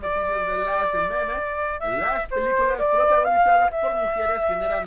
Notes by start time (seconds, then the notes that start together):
0.02 D5
1.80 E5
2.31 C5
2.78 D5
3.24 F5
3.70 E5